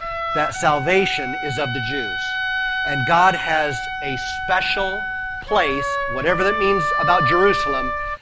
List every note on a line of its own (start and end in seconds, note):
0.00 0.53 E5
0.53 5.44 F#5
5.46 6.27 C#5
6.27 8.17 D5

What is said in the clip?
that salvation is of the Jews. And God has a special place, whatever that means about Jerusalem.